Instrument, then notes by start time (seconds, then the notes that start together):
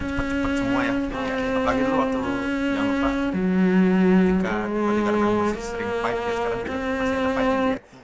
cello
0.00 C#4
1.13 C4
2.23 C#4
3.33 F#3
4.47 G#3
5.54 A#3
6.67 C4